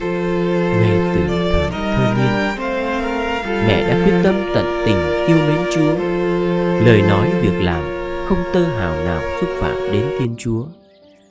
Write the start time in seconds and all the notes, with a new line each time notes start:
0.00 F3 F4 A4 C5
1.27 D5
1.70 G3 D#4 A#4 D#5
2.16 D4 G5
2.54 A3 C4 C5
2.60 F5
3.01 A#4
3.44 G3 F4 A4
3.83 F3
4.25 A#3 A#4 D5
5.97 F3 A4 C5
7.71 A#3 A#4 C#5
9.40 F#4